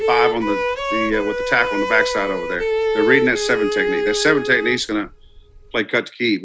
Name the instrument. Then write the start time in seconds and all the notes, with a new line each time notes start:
violin
0.00 A4
0.41 B4
0.76 C#5
1.11 B4
2.58 A4
3.32 G#4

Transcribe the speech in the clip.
five on the the uh, with the tackle on the backside over there, they're reading that seven technique. That seven technique is going to play cut to keep.